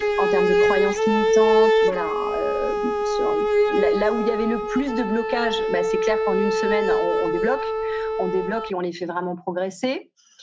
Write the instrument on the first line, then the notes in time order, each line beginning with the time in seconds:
violin
0.00 G#4
0.95 A4
1.92 G#4
4.87 A4